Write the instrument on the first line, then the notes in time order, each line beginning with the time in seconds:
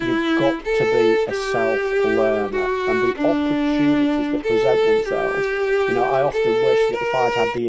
violin
0.00 E4
0.65 A4
1.29 G4
2.52 F#4
3.16 D4
4.43 A4
5.05 G4
6.32 A4
6.93 A#4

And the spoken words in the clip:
you've got to be a self learner. And the opportunities that present themselves, you know, I often wish that if I'd had the